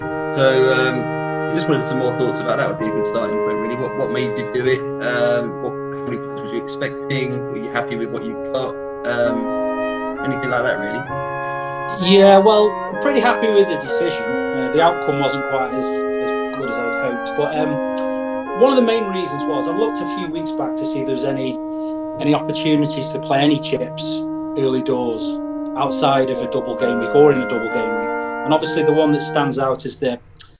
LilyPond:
<<
  \new Staff \with { instrumentName = "trumpet" } { \time 4/4 \tempo 4 = 65 ais'2. c''4~ | c''4 f''2.~ | f''2 dis''4 f''8 fis''8 | gis''4 ais''4 gis''4 fis''4 |
f''4 dis''4 f''8 g''8 gis''4~ | gis''2 g''2~ | g''1~ | g''4 f''2 g''4 | }
  \new Staff \with { instrumentName = "horn" } { \time 4/4 g'2. gis'4~ | gis'1~ | gis'1 | cis''2 c''4 cis''4~ |
cis''4 gis'4 cis''4 c''4 | gis'8 ais'2.~ ais'8~ | ais'1 | c''2 ais'2 | }
  \new Staff \with { instrumentName = "trombone" } { \time 4/4 dis'1~ | dis'4 cis'2.~ | cis'2 dis'4 cis'8 dis'8 | f'4 fis'8 f'8 dis'4 ais'4 |
gis'2 cis'4 dis'4 | f'2 dis'2~ | dis'1~ | dis'2 d'4 ais4 | }
  \new Staff \with { instrumentName = "tuba" } { \time 4/4 dis2. gis4~ | gis4 cis2.~ | cis4 cis'4 c'4 cis'4 | cis4 fis4 gis4 ais8 c'8 |
cis'4 c'4 ais4 c'4 | cis'4 d'4 dis'2 | dis2 dis'4~ dis'16 d'8. | c'8 ais8 gis4 ais4 dis4 | }
>>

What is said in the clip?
So um, just wanted some more thoughts about that. Would be a good starting point, really. What what made you do it? Um, what how many points was you expecting? Were you happy with what you got? Um, anything like that, really? Yeah, well, I'm pretty happy with the decision. Uh, the outcome wasn't quite as as good as I'd hoped, but um, one of the main reasons was I looked a few weeks back to see if there was any any opportunities to play any chips early doors outside of a double game week or in a double game week. And obviously, the one that stands out is the